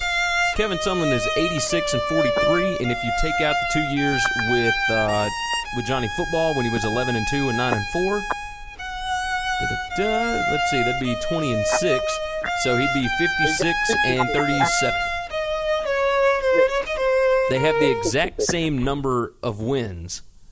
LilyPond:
\new Staff \with { instrumentName = "violin" } { \time 4/4 \tempo 4 = 106 f''4 dis''2 d''4~ | d''4 f''2 g''4~ | g''4 ais''4 gis''2~ | gis''2.~ gis''8 fis''8~ |
fis''4. f''2 dis''8~ | dis''2 f''4 g''4 | gis''4 f''2 dis''4 | cis''4 c''8 cis''16 dis''16 c''4 ais'4 | }